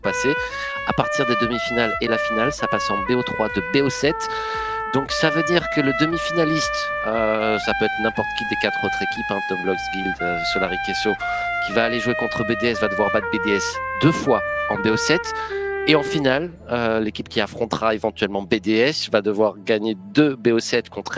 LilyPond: \new Staff \with { instrumentName = "trumpet" } { \time 4/4 \tempo 4 = 118 b'4 cis''4 d''4 e''4 | d''4 cis''4 b'2 | a'2 d''4 e''4 | d''2 e''8 f''8 g''4 |
gis''4 g''4 gis''4 g''4 | f''4 g''4 f''4 dis''4~ | dis''4 d''4 ais'4 c''4 | d''4 ais'4 a'8 g'4. | }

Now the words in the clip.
passer. À partir des demi-finales et la finale, ça passe en BO3 de BO7. Donc ça veut dire que le demi-finaliste, euh, ça peut être n'importe qui des quatre autres équipes, hein, Top Blocks, Guild, euh, Solari Kesso, qui va aller jouer contre BDS, va devoir battre BDS deux fois en BO7. Et en finale, euh, l'équipe qui affrontera éventuellement BDS va devoir gagner deux BO7 contre